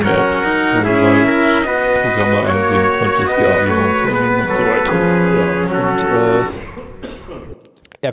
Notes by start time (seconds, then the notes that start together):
0.00 F#3 C#4 A#4 F#5
0.43 D#4
0.83 C#4 E4 G#4 E5
1.24 A#4
1.63 B3 F#4 B4 D#5
2.45 A#3 C#5
3.26 B3 B4 D#5
3.67 A3 C#5
4.05 G#3 B3 B4
4.47 F#3 A4
4.89 F3 C#4 G#4
5.66 F#3 F#4
5.72 A4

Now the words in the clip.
eine App, wo du halt Programme einsehen konntest, Reservierungen ja. vornehmen und so weiter. Ja, und äh, er